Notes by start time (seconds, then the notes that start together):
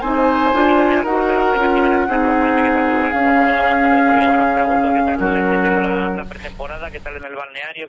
0.00 C4 D#4 C5 G#5
0.53 D4 F4
1.03 D#4 F#4 A#4 F#5
1.55 C#4 F4
2.08 C4 D#4 G#4
3.10 C#4 F5
4.14 C#3
5.18 F#3 F#4 A#4